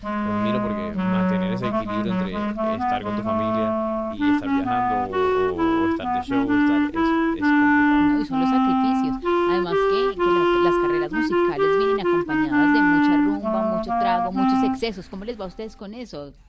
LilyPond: \new Staff \with { instrumentName = "clarinet" } { \time 4/4 \tempo 4 = 130 gis2 fis4. gis16 a16 | gis8 fis8 gis8 a8 b8 gis8 a4~ | a4 d'8 cis'8 b4 fis'4 | e'4 b8 cis'8 d'4 e'4 |
d'2 c'2 | f'4 g'4 f'2 | dis'8 f'8 g'4 f'8 dis'8 d'4~ | d'4 a4 ais4 c'4 | }